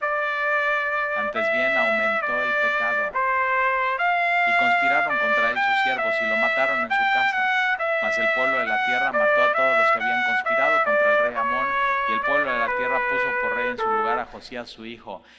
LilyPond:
\new Staff \with { instrumentName = "trumpet" } { \time 4/4 \tempo 4 = 135 d''2. e''4~ | e''4 d''2 c''4~ | c''4 f''2~ f''8 d''8~ | d''8 g''4 e''2 g''8~ |
g''8 fis''4 e''2 fis''8~ | fis''8 d''4 e''4 fis''4 e''8~ | e''8 d''4 cis''2 d''8 | cis''8 b'2~ b'8 a'4 | }